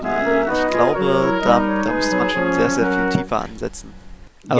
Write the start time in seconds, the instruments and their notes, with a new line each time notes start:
0.00 bassoon G#3, clarinet B3, oboe G#4, flute E5
0.21 bassoon A#3, clarinet C#4
0.45 bassoon B3, clarinet D#4, oboe F#4, flute D#5
0.69 clarinet F4, oboe G#4
0.91 clarinet F#4, oboe A#4, flute C#5
0.98 bassoon F#3
1.19 clarinet E4
1.39 bassoon G3, clarinet D#4, flute D#5
1.65 flute C#5
1.85 bassoon G#3, oboe G#4, flute B4
2.09 bassoon F#3
2.33 bassoon F3, clarinet C#4, flute C#5
2.79 bassoon F#3, oboe F#4, flute A#4